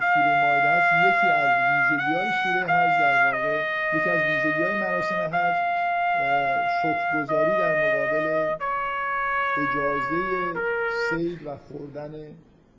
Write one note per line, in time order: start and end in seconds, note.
0.00 1.98 F5
1.98 2.64 F#5
2.67 3.32 F5
3.32 5.30 D#5
5.31 7.27 F5
7.27 8.59 D#5
8.59 10.54 C#5
10.54 11.20 A#4